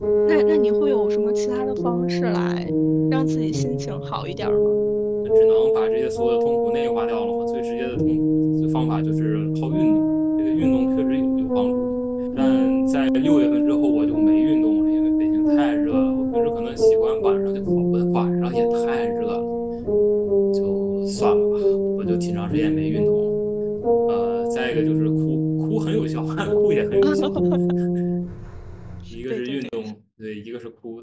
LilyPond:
\new Staff \with { instrumentName = "tuba" } { \time 4/4 \tempo 4 = 68 gis2 f4 dis4 | cis4 gis4 a4 ais4~ | ais4 dis2 dis'4 | c'4 b4 c'4 d'4 |
dis'4. d'8 c'8 ais8 a8 g8 | f4 ais4. gis8 g4 | gis8 g8 f8 dis8 gis4 ais4 | dis2 gis8 g8 f4 | }